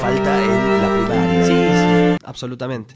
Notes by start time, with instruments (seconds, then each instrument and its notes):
0.00 cello G3, viola G4, violin A#4 E5
1.07 cello F3, viola C4, violin A4 F5
1.65 viola D4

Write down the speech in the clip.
falta en la primaria. Sí, digamos. sí, absolutamente.